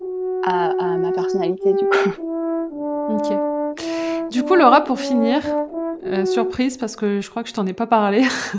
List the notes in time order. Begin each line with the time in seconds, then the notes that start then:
0.00 F#4
1.59 G4
2.17 E4
2.70 D4
3.77 E4
4.35 D4
4.91 C#4
5.41 D4
5.71 E4
6.02 F#4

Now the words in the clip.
à, à ma personnalité, du coup. Ok. Du coup, Laura, pour finir, euh, surprise parce que je crois que je t'en ai pas parlé,